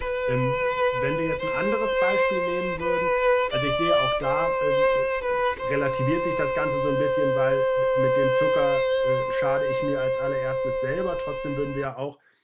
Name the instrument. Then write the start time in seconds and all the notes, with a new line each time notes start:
violin
0.00 B4
1.38 C5
2.79 B4
3.50 D5
4.21 C5
5.21 B4
5.58 C5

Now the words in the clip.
ähm, wenn wir jetzt ein anderes Beispiel nehmen würden, also ich sehe auch da ähm, relativiert sich das Ganze so ein bisschen, weil mit dem Zucker äh, schade ich mir als allererstes selber. Trotzdem würden wir auch